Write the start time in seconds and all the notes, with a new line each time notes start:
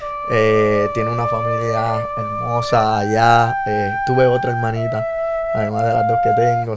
0.00 D5
2.86 G5
4.74 E5
5.70 F5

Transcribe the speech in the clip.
Eh, tiene una familia hermosa allá. Eh, tuve otra hermanita, además de las dos que tengo.